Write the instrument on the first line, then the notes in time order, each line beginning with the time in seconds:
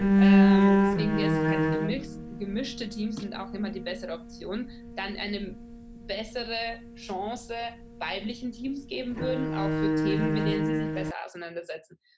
cello
0.00 G3
0.96 D#3
1.90 A#3
9.20 D#3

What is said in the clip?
ähm, deswegen wäre es halt gemix, gemischte Teams sind auch immer die bessere Option, dann eine bessere Chance weiblichen Teams geben würden, auch für Themen, mit denen sie sich besser auseinandersetzen.